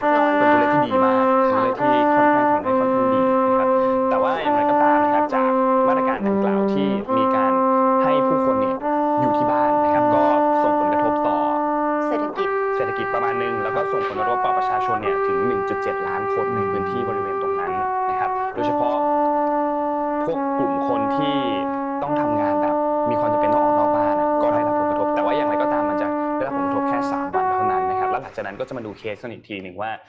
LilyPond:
\new Staff \with { instrumentName = "trombone" } { \time 4/4 \tempo 4 = 68 d'4 c'4 d'4 c'4~ | c'4 d'4 c'4 g4 | c'2 d'2~ | d'2 g'2 |
fis'4 g'2. | fis'4 d'2 cis'4~ | cis'4 d'2.~ | d'2 cis'4 fis'4 | }